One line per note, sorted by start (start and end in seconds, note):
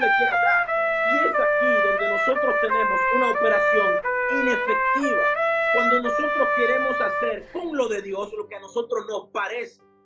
0.00 0.32 G5
0.32 0.65 F5
0.67 1.32 E5
1.32 1.98 D5
1.98 2.32 E5
2.34 2.68 D5
2.69 3.34 C5
3.34 4.01 D5
4.04 4.66 B4
4.66 4.99 C5
5.02 5.35 D5
5.35 6.02 E5
6.04 7.37 D5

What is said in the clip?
le quieras dar. Y es aquí donde nosotros tenemos una operación inefectiva. Cuando nosotros queremos hacer con lo de Dios lo que a nosotros nos parece.